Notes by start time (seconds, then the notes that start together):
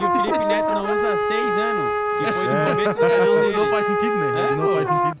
0.00 F4
0.29 D#4
0.83 G#4
2.96 A#4
3.53 G#4
4.59 G4
4.86 F4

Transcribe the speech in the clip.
Que o Felipe Neto não usa há seis anos. Que foi do começo do canal Não, dele. não faz sentido, né? É, não pô. faz sentido,